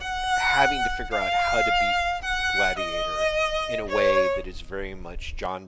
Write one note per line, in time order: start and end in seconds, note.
0.00 1.10 F#5
1.10 2.21 F5
2.21 2.76 F#5
2.76 3.87 D#5
3.89 4.44 C#5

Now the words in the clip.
having to figure out how to beat Gladiator in a way that is very much John